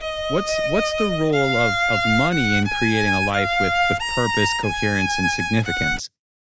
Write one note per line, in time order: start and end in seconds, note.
0.00 1.32 D#5
1.32 2.31 F5
2.31 2.64 F#5
2.65 3.32 G#5
3.33 3.99 F5
3.99 4.63 A#5
4.63 5.63 G#5
5.65 5.98 F#5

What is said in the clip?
What's what's the role of of money in creating a life with with purpose, coherence, and significance?